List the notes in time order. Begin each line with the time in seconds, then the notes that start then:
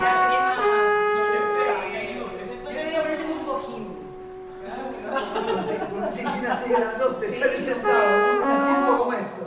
0.00 F#4
0.60 G#4
1.77 F#4
7.83 G#4
8.42 C#4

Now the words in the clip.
Ya crema. Lo que sea. Yo creo que un cojín. Un si- Un sillín así grandote, Sí, estar sentado, ¿no? un asiento como esto.